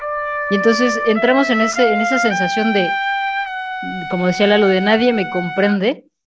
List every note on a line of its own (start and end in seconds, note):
0.00 1.15 D5
1.15 1.73 E5
1.74 2.30 F5
2.30 3.45 G5
3.46 5.76 F#5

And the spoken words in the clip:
Y entonces entramos en, ese, en esa sensación de, como decía Lalo, de nadie me comprende,